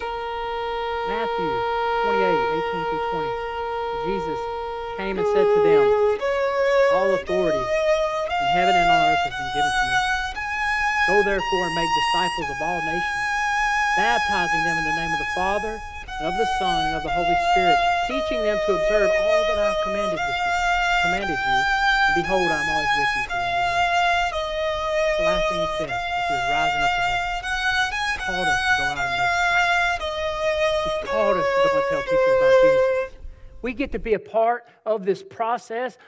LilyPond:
\new Staff \with { instrumentName = "violin" } { \time 4/4 \tempo 4 = 58 ais'1~ | ais'4 gis'4 cis''4 dis''4 | f''4 fis''4 gis''4 ais''4 | gis''2.~ gis''8 fis''8~ |
fis''8 f''4 dis''2 f''8~ | f''8 g''4 gis''4 f''4 dis''8~ | dis''4 f''4. fis''8 gis''16 fis''8. | f''4 dis''4 cis''4 c''4 | }